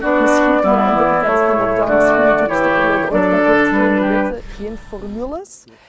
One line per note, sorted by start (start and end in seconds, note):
0.00 0.63 B3
0.00 0.62 D4
0.00 0.62 F#4
0.00 1.25 D5
0.62 0.93 G3
0.62 1.24 B3
0.62 1.86 E4
0.93 1.23 E3
1.24 2.47 A3
1.24 1.56 A3
1.24 1.86 C#5
1.56 1.87 A2
1.87 2.48 D3
1.87 2.49 F#4
1.87 2.47 D5
2.47 3.10 E3
2.47 3.08 E4
2.47 3.11 G4
2.47 3.09 C#5
3.10 3.43 F#3
3.10 4.34 D4
3.10 4.01 A4
3.10 3.71 D5
3.43 3.70 D3
3.70 4.32 G3
3.70 4.36 B4
4.01 4.32 G4